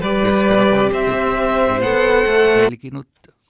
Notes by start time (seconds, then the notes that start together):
0.00 G3 G4 B4 D5
0.91 C4 C5 E5
1.80 B3 A4 F#5
2.26 A3